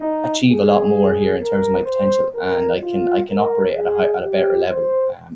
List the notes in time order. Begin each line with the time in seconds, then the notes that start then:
0.00 D#4
0.49 G#4
1.41 A#4
1.85 C5
2.34 A#4
2.81 F4
3.29 A#4
3.73 G#4
4.21 G4
4.68 C5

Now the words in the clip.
achieve a lot more here in terms of my potential, and I can I can operate at a high, at a better level um,